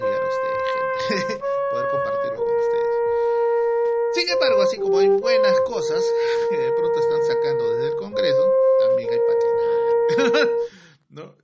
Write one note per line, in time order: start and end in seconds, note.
0.00 1.40 C5
1.40 2.35 C#5
2.37 4.28 A#4
4.28 4.76 C5
4.77 5.21 G4
5.21 5.69 C5
5.71 8.09 A#4
8.12 9.03 C5
9.03 10.70 A#4